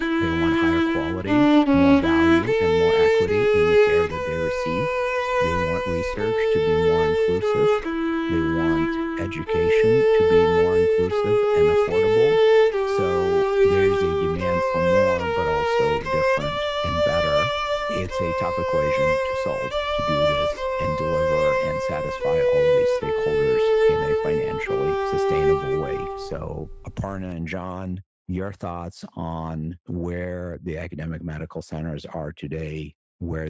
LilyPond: \new Staff \with { instrumentName = "violin" } { \time 4/4 \tempo 4 = 73 e'4. d'8 cis'8 e'8 a'4 | gis'4 b'2~ b'8 a'8~ | a'4 gis'8 e'2 a'8~ | a'4. gis'4 a'4 g'8~ |
g'4. c''4 ais'4 c''8 | d''2 c''2 | d''4 c''2 b'4 | a'2 g'2 | }